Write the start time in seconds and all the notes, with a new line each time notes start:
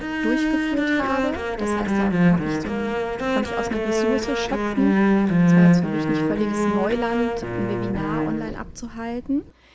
0.00 D#4
0.77 D4
1.06 C4
1.35 A#3
1.58 G#3
1.86 G3
2.11 F3
2.38 D#3
2.66 A#3
3.19 C4
3.43 A#3
3.73 A3
4.23 A#3
4.50 G#3
4.75 G3
5.29 F3
5.82 D#3
6.37 G#3
6.92 A#3
7.41 A#2
7.94 D#3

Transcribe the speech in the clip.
durchgeführt habe. Das heißt, da habe ich so ein, konnte ich aus einer Ressource schöpfen. Es war jetzt für mich nicht völliges Neuland, ein Webinar online abzuhalten.